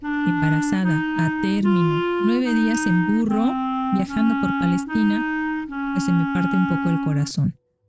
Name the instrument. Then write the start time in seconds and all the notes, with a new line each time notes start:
clarinet
0.02 D4
0.81 D#4
1.62 F4
2.42 D#4
3.27 C4
4.07 C#4
4.86 D#4
5.67 C#4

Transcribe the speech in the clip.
embarazada, a término, nueve días en burro, viajando por Palestina, pues se me parte un poco el corazón.